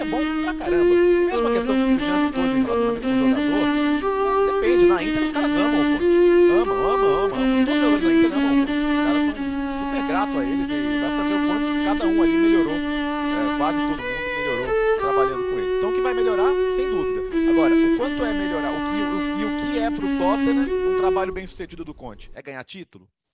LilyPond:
\new Staff \with { instrumentName = "viola" } { \time 4/4 \tempo 4 = 90 dis'4 f'4 ais8 c'8 d'8 c'8 | ais8 c'8 d'4 g'4 f'8 dis'8 | d'4 f'4 g'4 c'8 d'8 | e'8 cis'8 d'4 cis'2 |
d'2 e'4 d'4~ | d'4 b'4 a'8 g'8 fis'4~ | fis'2 e'4 d'4~ | d'2 cis'4 fis'4 | }